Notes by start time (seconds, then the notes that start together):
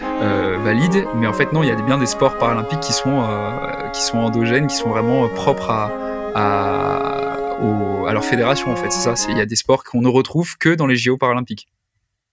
0.00 G#3 C4 D#4 G#4
0.51 C#4 F4
0.77 G4 A#4
1.01 D#4 G#4 C5
1.25 F#3
1.52 F3 C#4 C#5
1.84 C#3
2.07 G#3 D#5
2.33 C4
2.57 C#3 C#4 F5
4.26 C#4
4.77 A#3 A#4
5.29 F#3 D#5
5.81 G#3 C4 G#4
6.33 C#3 C#4 F5
7.89 C#4
8.14 D#4 F#5
8.38 F4 C#5 G#5
8.66 F3
8.93 F#3
9.16 G#3 D#4 C5